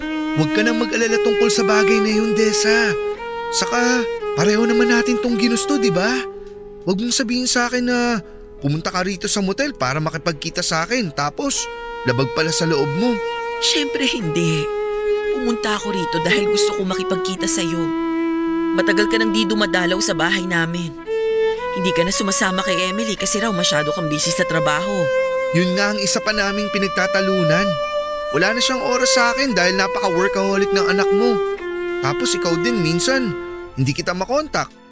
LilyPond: \new Staff \with { instrumentName = "violin" } { \time 4/4 \tempo 4 = 57 dis'4 gis'8 g'8 gis'4 ais'4 | gis'4 g'4 gis'2~ | gis'2. ais'4~ | ais'4. gis'4. ais'8 gis'8 |
fis'8 e'2.~ e'8 | a'8 b'8 cis''4 d''4 c''4~ | c''4 d''2 c''4 | b'4 g'4 f'2 | }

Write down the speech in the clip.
Huwag ka nang mag-alala tungkol sa bagay na yun, Desa. Saka, pareho naman natin tong ginusto, di ba? Huwag mong sabihin sa akin na pumunta ka rito sa motel para makipagkita sa akin tapos labag pala sa loob mo. Siyempre hindi. Pumunta ako rito dahil gusto ko makipagkita sa'yo. Matagal ka nang di dumadalaw sa bahay namin. Hindi ka na sumasama kay Emily kasi raw masyado kang busy sa trabaho. Yun nga ang isa pa naming pinagtatalunan. Wala na siyang oras sa akin dahil napaka-workaholic ng anak mo. Tapos ikaw din minsan, hindi kita makontak.